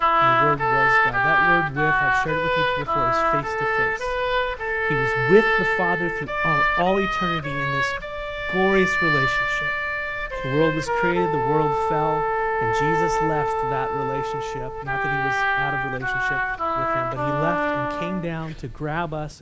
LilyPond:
\new Staff \with { instrumentName = "oboe" } { \time 4/4 \tempo 4 = 105 e'4 a'4 g'4 fis'4 | b'4 e'4 a'4 b'4 | a'2. d''4 | dis''4 cis''4 d''2~ |
d''2 c''4 ais'8 a'8~ | a'1~ | a'2 g'2 | fis'4 e'4 d'2 | }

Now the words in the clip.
and the Word was God. That word with, I've shared it with you before, is face to face. He was with the Father through all, all eternity in this glorious relationship. The world was created, the world fell, and Jesus left that relationship. Not that he was out of relationship with him, but he left and came down to grab us